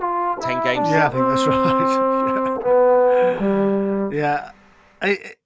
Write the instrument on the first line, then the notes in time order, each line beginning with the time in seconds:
trombone
0.00 F4
0.39 E4
0.74 D4
1.12 C4
2.61 B3
3.39 G3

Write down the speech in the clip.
ten games. Yeah, I think that's right. yeah, yeah. I,